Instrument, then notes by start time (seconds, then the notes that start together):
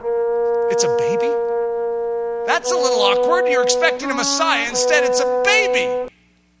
trombone
0.00 A#3
2.60 B3
3.99 C#4
4.71 B3